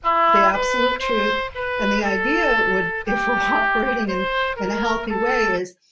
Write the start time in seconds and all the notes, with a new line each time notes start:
0.03 E4
0.53 B4
0.99 C5
1.54 B4
2.03 A4
3.06 G4
4.07 C5
4.56 A#4
5.09 A4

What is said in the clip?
the absolute truth. And the idea would, if we're operating in, in a healthy way, is